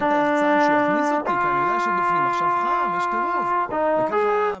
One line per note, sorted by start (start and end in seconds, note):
0.00 1.25 D4
1.26 3.69 F4
3.71 4.11 D#4
4.11 4.53 G#4